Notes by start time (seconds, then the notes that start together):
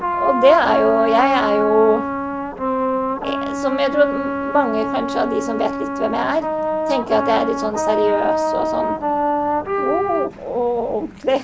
0.00 F4
0.62 C#4
2.56 C4
3.22 C#4
6.40 D#4
7.08 C#4
7.75 D#4
9.00 D4
9.65 G4